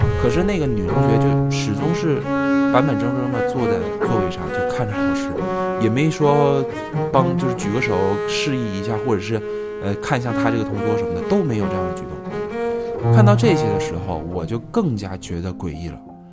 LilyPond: \new Staff \with { instrumentName = "double bass" } { \time 4/4 \tempo 4 = 134 gis2 cis2 | gis4 cis'2~ cis'8 b8 | ais8 gis8 fis4 b4 cis'4 | fis2 ais4 dis'8 dis8 |
f8 fis8 gis2.~ | gis2. cis'4 | ais4 gis4 fis4. gis8 | ais4 ais,4 dis2 | }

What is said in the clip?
可是那个女同学就始终是板板正正的坐在座位上，就看着老师，也没说。帮就是举个手示意一下，或者是，呃，看向他这个同桌什么的都没有这样的举动。看到这些的时候，我就更加觉得诡异了，